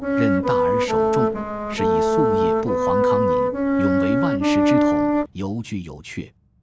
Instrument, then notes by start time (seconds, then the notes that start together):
bassoon
0.00 C#4
0.42 B3
0.87 A3
1.34 G#3
1.76 A3
2.65 B3
3.52 C#4
4.39 D4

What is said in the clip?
任大而守重，是以夙夜不遑康宁，永为万世之统，犹具有阙。